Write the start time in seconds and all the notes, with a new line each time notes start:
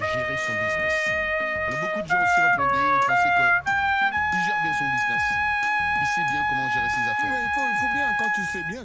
0.00 D#5
2.09 F5
2.57 C#5
3.08 F5
3.65 G5
4.11 G#5